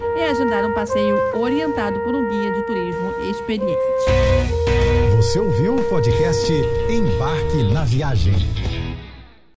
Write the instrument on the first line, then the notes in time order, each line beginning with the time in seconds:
horn
0.00 A#4
0.88 C5
1.32 A#4
3.57 C5
4.48 A#4